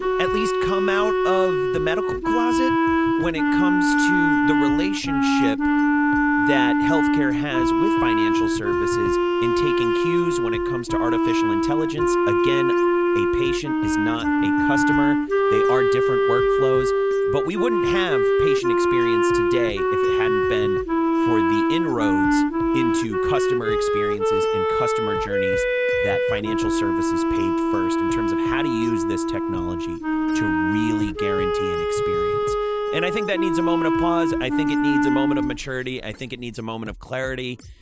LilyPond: \new Staff \with { instrumentName = "clarinet" } { \time 4/4 \tempo 4 = 54 fis'2 e'4 d'4~ | d'8 cis'8 d'4.~ d'16 e'4 f'16~ | f'4.~ f'16 e'4 f'4~ f'16~ | f'16 dis'8 d'4 g'2 f'16~ |
f'16 g'8 f'4 fis'4 e'4 d'16~ | d'16 e'8 fis'8 gis'8 a'4 b'4 e'16~ | e'2. dis'4 | gis'2 e'4 d'4 | }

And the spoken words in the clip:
at least come out of the medical closet when it comes to the relationship that healthcare has with financial services in taking cues when it comes to artificial intelligence. Again, a patient is not a customer. They are different workflows, but we wouldn't have patient experience today if it hadn't been for the inroads into customer experiences and customer journeys that financial services paved first in terms of how to use this technology to really guarantee an experience. And I think that needs a moment of pause. I think it needs a moment of maturity. I think it needs a moment of clarity